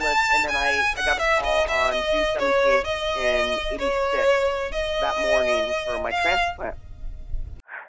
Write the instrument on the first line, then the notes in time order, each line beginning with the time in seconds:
violin
0.00 A5
0.48 G#5
0.96 F#5
1.18 E5
1.43 D#5
1.68 E5
1.91 D#5
2.39 C#5
2.84 D#5
3.78 C#5
4.71 D#5
6.09 F5